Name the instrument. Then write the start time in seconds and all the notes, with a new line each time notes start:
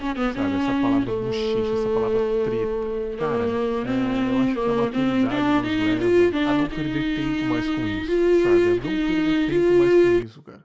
viola
0.00 C#4
0.15 B3
0.35 C#4
1.07 A3
3.18 A#3
3.85 C4
4.55 A#3
4.93 C4
5.30 D4
5.63 D#4
6.00 F4
6.32 D4
6.72 D#4
8.08 F4
8.84 D#4
9.50 F4